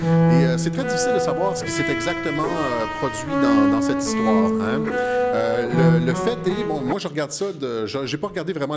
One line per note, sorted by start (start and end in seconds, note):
0.00 0.81 E3
0.81 1.62 B3
1.63 2.44 E4
2.45 3.26 D#4
3.26 4.05 C#4
4.05 4.86 A3
4.90 5.71 B3
5.72 6.11 E3
6.11 6.49 F#3
6.49 6.89 G#3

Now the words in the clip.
et euh, c'est très difficile de savoir ce qui s'est exactement euh, produit dans, dans cette histoire. Hein. Euh, le, le fait est, bon, moi je regarde ça, de, je- j'ai pas regardé vraiment